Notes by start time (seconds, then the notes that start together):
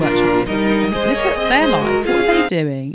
0.00 A#2 D4 F4 A#4
0.46 G3 D#4 A#4 D#5
0.90 G#3 G#4 C5
1.14 A#3 C#5
1.35 C4 D#5
1.59 G#3 C5
1.80 F#4 A#4
2.04 C#4 F4 G#4 F5
2.27 C4 D#4